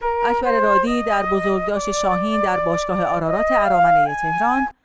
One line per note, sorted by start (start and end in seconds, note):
0.01 0.43 A#4
0.44 0.86 C5
0.86 1.71 D#5
1.73 3.23 D5
3.25 3.64 D#5
3.64 4.05 F5
4.05 4.69 G#5